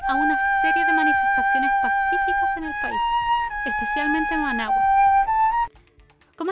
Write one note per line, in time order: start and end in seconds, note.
0.00 2.61 G5
2.61 2.90 G#5
2.90 3.48 A#5
3.49 4.65 G#5
4.67 5.25 G5
5.26 5.51 A5
5.51 5.66 A#5